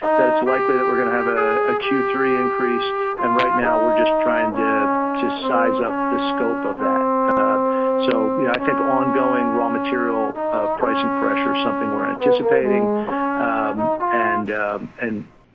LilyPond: \new Staff \with { instrumentName = "trombone" } { \time 4/4 \tempo 4 = 133 dis'4 g'2 gis'4 | g'2. f'4 | dis'2 cis'2 | c'4 cis'2 c'4~ |
c'2. cis'4~ | cis'2. dis'4 | cis'2. b8 ais8 | gis4 cis'4. dis'8 f'4 | }